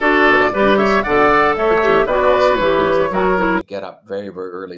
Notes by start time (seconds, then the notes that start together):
0.00 D4 F#4 A4 D5
0.53 G3 G4 B4
0.77 C#5 E5
1.02 D3 A4 D5 F#5
1.55 A3 C#5 E5
1.82 G4
2.06 B3 F#4 B4 D5
2.55 E3 G4 C#5
3.10 F#3 F#4 A#4
3.37 E4